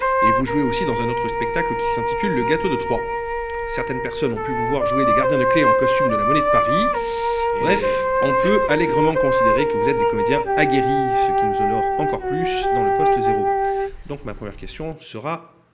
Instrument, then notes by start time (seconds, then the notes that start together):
flute
0.00 C5
0.46 A#4
4.35 A4
4.79 D5
5.22 C5
6.08 D5
6.93 A#4
7.81 C5
8.68 A#4
9.14 C5
9.57 A#4
10.44 G4
12.18 F#4
12.62 G4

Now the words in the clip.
et vous jouez aussi dans un autre spectacle qui s'intitule Le gâteau de Troyes. Certaines personnes ont pu vous voir jouer les gardiens de clés en costume de la monnaie de Paris. Bref, on peut allègrement considérer que vous êtes des comédiens aguerris, ce qui nous honore encore plus dans le poste zéro. Donc ma première question sera,